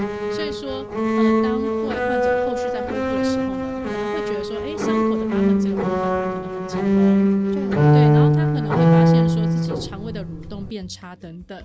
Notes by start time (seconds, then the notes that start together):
0.00 G#3
0.95 A3
1.93 B3
2.90 C4
3.84 G#3
4.83 A3
5.30 G3
5.82 F#3
6.77 G3
7.75 D3
8.74 E3